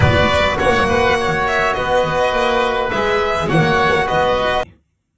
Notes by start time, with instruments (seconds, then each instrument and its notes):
0.00 double bass B3, trombone F#4, oboe B4, violin D5
0.58 double bass A#3, oboe C#5, violin F#5
0.88 oboe B4
1.19 oboe C#5
1.47 violin E5
1.73 double bass B3, oboe B4, violin D#5
2.32 double bass A#3
2.90 double bass G#3, trombone G#4, violin E5
3.48 double bass A#3, trombone F#4, oboe C#5, violin F#5
4.06 double bass B3, oboe B4, violin D#5